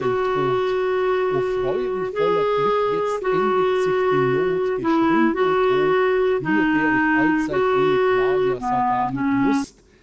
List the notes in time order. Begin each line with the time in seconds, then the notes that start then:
0.00 F#4
2.12 G#4
3.21 F#4
4.81 E4
5.33 F#4
6.41 D#4
7.50 F#4
8.57 B3
9.12 C#4